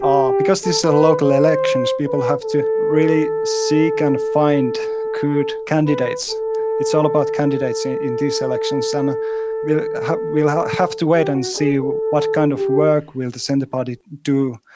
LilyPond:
\new Staff \with { instrumentName = "horn" } { \time 4/4 \tempo 4 = 148 g'4. a'8 b'4 c''4~ | c''4 b'4 a'2~ | a'1~ | a'2~ a'8 b'4 a'8~ |
a'1~ | a'1~ | a'2.~ a'8 g'8 | fis'8 gis'8 a'2 g'4 | }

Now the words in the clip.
are. Because these are local elections, people have to really seek and find good candidates. It's all about candidates in, in these elections, and we'll ha- we'll ha- have to wait and see what kind of work will the Centre Party do,